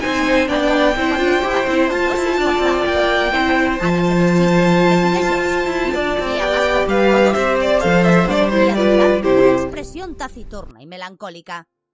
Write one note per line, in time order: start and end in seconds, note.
0.00 0.48 C4
0.00 0.47 D#4
0.00 0.48 C5
0.00 0.47 G#5
0.47 0.95 B3
0.47 0.94 D4
0.47 0.96 D5
0.47 1.90 G5
0.96 1.18 C4
0.96 1.17 E4
0.96 2.39 C5
1.17 1.42 D4
1.17 1.41 F4
1.41 1.66 E4
1.41 1.65 G4
1.66 1.90 C4
1.66 1.89 E4
1.89 3.31 F4
1.89 2.13 F4
1.89 2.85 A5
2.16 2.37 E4
2.37 2.58 D4
2.37 3.33 D5
2.58 2.82 C4
2.85 3.32 A#3
2.85 3.78 G5
3.32 3.79 C4
3.32 3.79 E4
3.32 5.93 C5
3.78 5.21 F3
3.78 6.39 F4
3.78 6.38 A5
5.21 5.66 F4
5.66 5.90 E4
5.93 6.18 D4
5.93 6.88 D5
6.19 6.39 C4
6.38 6.86 B3
6.38 7.79 G4
6.38 6.85 G5
6.86 7.34 G3
6.86 7.33 B4
6.86 7.32 F5
7.32 7.82 C4
7.32 8.75 C5
7.32 7.56 E5
7.61 7.80 D5
7.79 8.28 F3
7.79 8.27 A4
7.79 8.03 F5
8.03 8.27 E5
8.27 9.22 G3
8.27 8.50 D4
8.27 8.49 D5
8.49 8.75 E4
8.49 8.73 C5
8.74 9.22 F4
8.74 9.22 B4
8.74 9.22 D5
9.22 9.71 C3
9.22 9.69 E4
9.22 9.69 G4
9.22 9.70 C5